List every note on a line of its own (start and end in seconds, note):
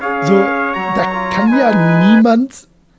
0.00 0.75 C#4
0.00 0.74 G#4
0.00 1.48 C#5
0.00 0.73 F5
0.73 1.46 F#3
0.73 1.11 F#4
0.73 1.46 A#5
1.12 1.49 F4
1.46 2.20 G#3
1.46 2.22 D#4
1.46 2.22 B4
1.46 2.21 G#5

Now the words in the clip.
So, da kann ja niemand